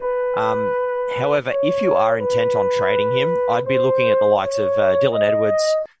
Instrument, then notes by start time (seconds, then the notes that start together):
horn
0.00 B4
1.49 C#5
2.19 B4
3.65 C5
4.39 C#5
5.12 D#5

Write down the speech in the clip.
Um, however, if you are intent on trading him, I'd be looking at the likes of uh, Dylan Edwards,